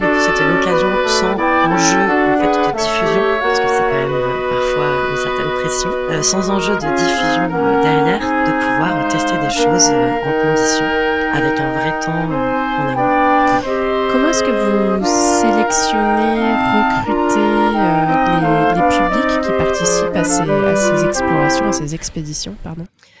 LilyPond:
<<
  \new Staff \with { instrumentName = "flute" } { \time 4/4 \tempo 4 = 88 d''2 g''4 fis''4 | e''4 fis''8. e''16 dis''2~ | dis''2 f''4 fis''4 | gis''4 f''2 g''4~ |
g''2 gis''4 g''4 | dis''2 f''4 g''4 | a''4 ais''4 g''4 f''4 | dis''4 d''8 dis''16 f''16 d''4 c''4 | }
  \new Staff \with { instrumentName = "oboe" } { \time 4/4 a'4 b'4 d''8 a'4 b'8 | cis''2 b'2~ | b'4. ais'8 gis'4 ais'4 | gis'4 c''4 ais'2~ |
ais'2 c''4 d''4 | c''2 ais'2 | f''4 ais'4. dis''8 c''8 d''8~ | d''8 c''4 b'16 a'16 b'4 g'4 | }
  \new Staff \with { instrumentName = "clarinet" } { \time 4/4 fis'2 e'4 fis'8 gis'8 | a'8 g'8 fis'2.~ | fis'2 f'8 dis'8 cis'4 | dis'2 d'4 dis'4~ |
dis'2. d'4 | g'4 gis'4 f'4 dis'4 | c'4 f'4 dis'4. d'8 | dis'8 g'8 gis'8 d'8 g'8 f'8 e'4 | }
  \new Staff \with { instrumentName = "bassoon" } { \time 4/4 d'8 cis'8 b8 a8 b8 cis'8 d'4 | a4 ais4 b2~ | b4 gis4 cis'8 c'8 ais4 | c'4 gis4 ais4 dis4~ |
dis4 dis'4 c'4 b4 | c'2 d'4 dis'4~ | dis'4 d'4 dis'8 c'8 a8 b8 | c'4 f4 g4 c4 | }
>>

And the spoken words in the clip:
du coup, c'était l'occasion, sans enjeu en fait de diffusion, parce que c'est quand même euh, parfois une certaine pression, sans enjeu de diffusion derrière, de pouvoir tester des choses en condition, avec un vrai temps en amont. Voilà. Comment est-ce que vous sélectionnez, recrutez euh, les, les, publics qui participent à ces, à ces explorations, à ces expéditions, pardon?